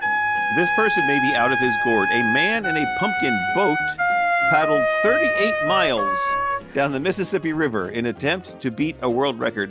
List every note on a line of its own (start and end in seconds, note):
0.00 2.62 G#5
2.62 3.94 F#5
3.97 4.60 F5
4.60 5.92 D#5
5.96 6.62 C#5